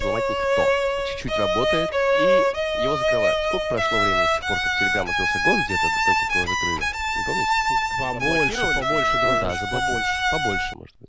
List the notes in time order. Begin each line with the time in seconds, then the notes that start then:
0.00 C#5
1.27 D#5
1.91 C#5
2.53 D#5
3.77 E5
4.42 F#5
5.06 G#5
5.68 A5
6.29 G#5
6.46 B5
6.80 G#5
6.93 A5
8.19 G#5
8.54 F#5
8.81 E5
9.49 F#5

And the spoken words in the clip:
взломать никто. Чуть-чуть работает, и его закрывают. Сколько прошло времени с тех пор, как Telegram открылся? Год где-то до того, как его закрыли? Не помните? Побольше, побольше, Ну да, дружище, заблокировали. побольше. Побольше, может быть.